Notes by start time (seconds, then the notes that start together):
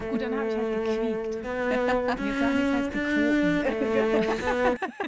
0.00 A3
1.43 B3
2.18 C#4
2.93 D4
3.65 A3
4.41 B3